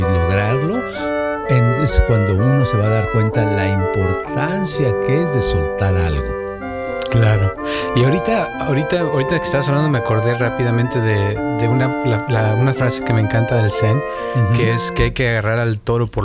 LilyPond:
<<
  \new Staff \with { instrumentName = "trumpet" } { \time 4/4 \tempo 4 = 127 d''4. e''8 fis''4 e''4 | fis''8 e''8 d''4 e''4 fis''4 | e''4 d''2.~ | d''2 f''4 e''4 |
d''4 g''2 a''4~ | a''4 g''2 a''4 | f''2 g''4 e''8 f''8 | g''4 f''8 dis''8 d''4 c''4 | }
  \new Staff \with { instrumentName = "horn" } { \time 4/4 b'4. cis''8 d''4 cis''4~ | cis''4 b'4 a'2 | g'4 fis'4 g'2~ | g'4 b'4 c''4. ais'8 |
a'4 d''4 c''2~ | c''8 d''16 e''16 d''4 c''8 ais'8 a'4~ | a'2 g'2 | c''2~ c''8 ais'4. | }
  \new Staff \with { instrumentName = "trombone" } { \time 4/4 fis'4 g'4 a'2 | ais'4 fis'8 g'8 fis'8 e'8 d'4~ | d'8 cis'8 d'4 b2~ | b4 g'2. |
f'2 e'4 f'4~ | f'2 e'2 | d'2. c'8 d'8 | dis'4 f'2. | }
  \new Staff \with { instrumentName = "tuba" } { \time 4/4 b4 g4 d'4 a8 g8 | fis4 b4 cis'4 d'4 | a4 d4 g2~ | g2 c'8 b8 c'8 cis'8 |
d'8 c'8 ais4 c'8 ais8 a8 g8 | f4 ais4 c'4 cis'4 | d'2 b4 c'4~ | c'8 ais8 a4 ais4 f4 | }
>>